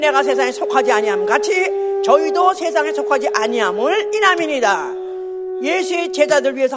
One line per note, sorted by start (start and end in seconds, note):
0.00 0.51 G4
0.51 1.51 G#4
1.51 2.53 G4
2.53 4.57 G#4
4.58 6.59 F#4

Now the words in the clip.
내가 세상에 속하지 아니함 같이 저희도 세상에 속하지 아니함을 인함이니다. 예수의 제자들 위해서